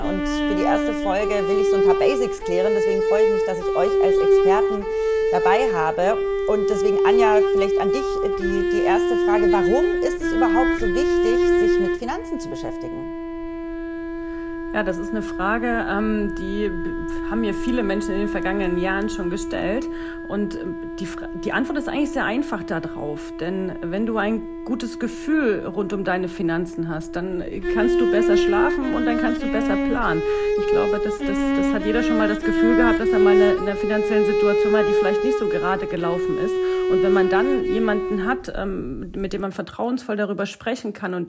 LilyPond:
\new Staff \with { instrumentName = "viola" } { \time 4/4 \tempo 4 = 50 d'4 g'4 a'4 g'4 | a'4 g'2 f'4~ | f'8 e'8 f'4 e'2~ | e'1~ |
e'1~ | e'2. f'4 | dis'8 cis'8 gis'4 cis'8 dis'8 e'8 fis'8 | gis'2 fis'2 | }